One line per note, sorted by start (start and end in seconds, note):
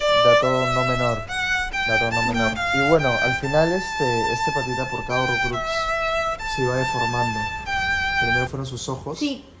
0.00 0.42 D5
0.42 1.27 E5
1.28 1.71 F#5
1.72 2.10 G5
2.10 2.32 A5
2.33 2.55 G5
2.55 2.98 F5
2.99 3.41 G5
3.43 5.09 A5
5.09 5.52 G5
5.52 6.37 E5
6.38 7.65 A5
7.65 8.47 G5